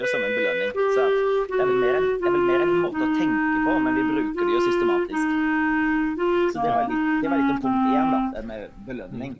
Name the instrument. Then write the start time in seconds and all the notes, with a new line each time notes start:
clarinet
0.00 B4
0.74 G4
1.48 F#4
2.19 F4
2.90 D#4
4.34 F4
5.10 D#4
6.16 F4
6.54 A#3
6.87 D#4
7.22 C#4
7.60 C4